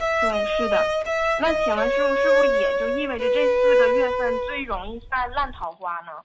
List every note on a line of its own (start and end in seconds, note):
0.00 0.32 E5
0.32 1.04 D#5
1.06 1.41 E5
1.44 1.76 D#5
1.76 3.18 C#5
3.18 4.61 B4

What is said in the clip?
对，是的。那请问师傅，是不是也就意味着这四个月份最容易犯烂桃花呢？